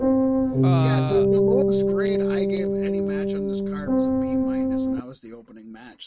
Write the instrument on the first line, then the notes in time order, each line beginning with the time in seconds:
tuba
0.00 C4
0.54 C3
1.09 G3
3.86 C4